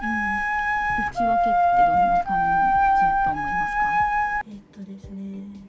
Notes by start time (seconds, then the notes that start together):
0.00 G#5
1.14 F5
2.24 G5
3.33 G#5